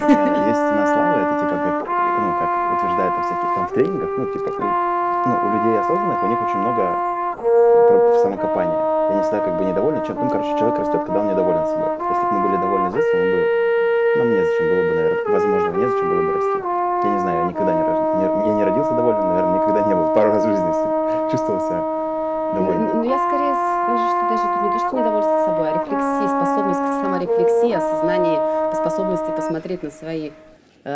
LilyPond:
\new Staff \with { instrumentName = "trombone" } { \time 4/4 \tempo 4 = 65 d'2 f'2 | g'4 f'2. | ais4 dis'2 d'4 | dis'4 f'4 ais'2~ |
ais'8 gis'8 g'4 f'4 dis'4~ | dis'1~ | dis'4 f'2 dis'4 | cis'4. ais8 dis'2 | }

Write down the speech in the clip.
Да, да, есть стена славы, это типа как, ну, как утверждают там всякие, там в тренингах, ну, типа, у, ну, у людей осознанных, у них очень много про- самокопания. И они всегда как бы недовольны чем Ну, короче, человек растет, когда он недоволен собой. Если бы мы были довольны с детства, мы бы, нам незачем было бы, наверное, возможно, незачем было бы расти. Я не знаю, я никогда не, рож- не- я не родился довольным, наверное, никогда не был. Пару раз в жизни чувствовал себя довольным. Ну, ну, я скорее скажу, что даже тут не то, что недовольство собой, а рефлексия, способность к саморефлексии, осознание по способности посмотреть на свои э,